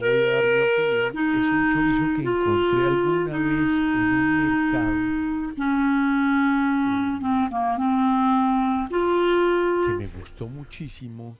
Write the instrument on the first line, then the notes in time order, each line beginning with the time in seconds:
clarinet
0.00 A#4
1.14 D#4
2.22 F4
3.30 D#4
5.57 C#4
7.21 C4
7.50 A#3
7.77 C4
8.90 F4